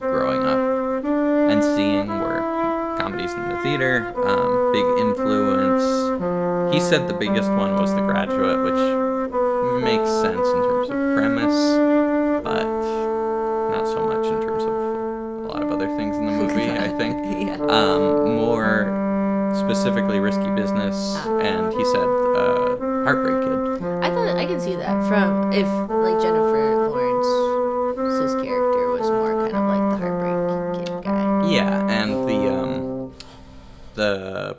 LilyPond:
\new Staff \with { instrumentName = "bassoon" } { \time 4/4 \tempo 4 = 58 c'4 d'4 e'4 f'4 | b4 c'4 f4 g4 | c'4 b8 a8 b8 cis'8 d'4 | a2. d'4~ |
d'4 d4 g2~ | g8 a8 b4 c'4 f4 | g4 a4 b4 c'8 b8 | a8 g8 f4 g4 c4 | }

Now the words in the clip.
growing up and seeing were comedies in the theater. Um, big influence. He said the biggest one was The Graduate, which makes sense in terms of premise, but not so much in terms of a lot of other things in the movie, I think yeah. um, more specifically risky business Ah. and he said uh, heartbreak kid I thought I can see that from if like Jennifer Lawrence's character was more kind of like the heartbreak kid guy. yeah and the um the